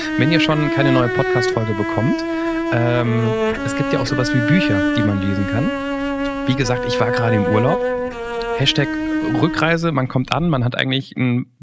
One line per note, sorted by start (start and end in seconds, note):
0.00 0.51 D#4
0.53 1.02 E4
1.02 1.53 F#4
1.53 3.04 E4
3.04 3.55 A3
3.55 4.06 C#4
4.08 5.09 D4
5.09 6.61 C#4
6.62 8.11 B3
8.11 8.62 A#3
8.63 9.64 D#4